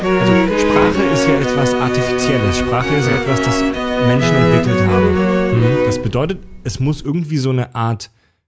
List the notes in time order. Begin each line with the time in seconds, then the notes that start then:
0.00 F#3 F#4 A#4 C#5
0.27 E4
0.46 G#3 D#4 G#4 B4
0.92 A#3 C#4 F#4 C#5
1.40 B3 D#5
1.86 B2
2.80 A#3 C#4 F#5
3.01 B3
3.25 C#4 E5
3.73 B3 D#5
4.18 E3 G#4 E5
4.64 F#3 F#4 C#5
4.88 A#3 B4
5.00 G#3
5.14 A#3 C#5
5.55 B2 D#4 B4